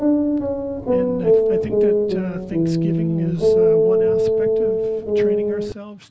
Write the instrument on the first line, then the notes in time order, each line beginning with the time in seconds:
tuba
0.00 D4
0.40 C#4
0.86 B3
1.23 A3
1.70 G#3
2.09 F#3
2.51 E3
3.40 A3
5.06 G#3